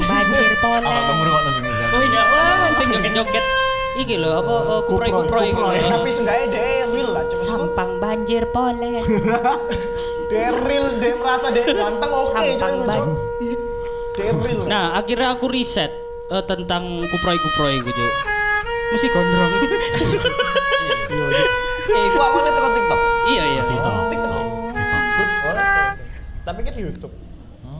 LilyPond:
\new Staff \with { instrumentName = "oboe" } { \time 4/4 \tempo 4 = 74 d''4 dis''4 d''2 | c''4 ais'2.~ | ais'1~ | ais'1~ |
ais'1~ | ais'4 dis''4 cis''8 gis'8 ais'4~ | ais'4 cis''4 b'4 ais'4~ | ais'2~ ais'8 gis'4 g'8 | }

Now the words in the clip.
banjir pole. Apa kamu ngrungokno nasi iki. Oh iya, wah sing joget-joget. Iki lho apa kuproy eh, kuproy tapi Tapi seenggaknya deh real lah cuma Sampang banjir pole. Deril, real, merasa dia ganteng oke. Sampang banjir. deril. real. Nah, akhirnya aku riset uh, tentang kuproy kuproy gue Cuk. Mesti gondrong. Iya, Jo. Eh, iku awalnya teko TikTok. iya, iya. TikTok. TikTok. TikTok. good oke oke tapi kan YouTube